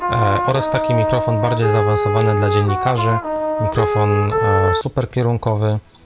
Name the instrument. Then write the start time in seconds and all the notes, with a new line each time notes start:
trombone
0.00 F4
0.57 D#4
1.61 G#4
2.67 F#4
2.96 F4
3.23 D#4
3.75 G#4
4.30 A4